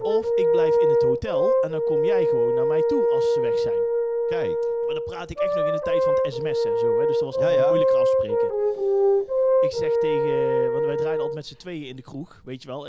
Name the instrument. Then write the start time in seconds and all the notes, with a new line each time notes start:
horn
0.00 A4
0.22 A#4
1.24 C5
1.70 A#4
5.35 D5
5.82 C5
6.32 A#4
7.31 C5
8.28 A#4
8.49 G#4
8.76 G4
9.28 C5
9.73 A#4